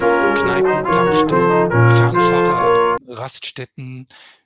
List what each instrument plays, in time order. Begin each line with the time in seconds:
0.00 tuba A#3, trombone C#4, horn F4, trumpet A#4
0.21 tuba G#3
0.43 tuba F#3, horn F#4
0.64 trombone D#4, trumpet C5
0.84 tuba F3, trombone F4, horn A#4, trumpet C#5
1.05 tuba D#3, trombone F#4
1.28 tuba F3, trombone C4, horn A4, trumpet C5
1.48 trombone D#4
1.69 tuba A#2, trombone C#4, horn F4, trumpet A#4
2.11 tuba F3, trombone F4, horn A4, trumpet C5
2.56 tuba A#3, horn A#4, trumpet C#5